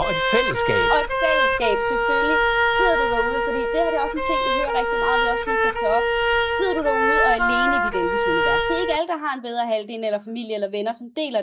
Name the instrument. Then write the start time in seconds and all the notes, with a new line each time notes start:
oboe
0.01 C5
0.54 A#4
1.09 C5
1.61 A#4
4.16 C5
4.67 A#4
5.46 A4
5.74 A#4
6.84 A4
7.38 F4
7.92 A#4